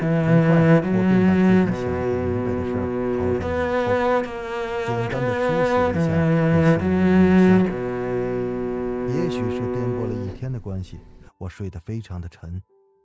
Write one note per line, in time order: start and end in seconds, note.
0.00 0.83 E3
0.83 1.68 F#3
1.69 3.41 B2
3.41 4.24 B3
4.24 5.10 A#3
5.12 5.94 B3
5.94 6.79 E3
6.80 7.66 F#3
7.69 10.26 B2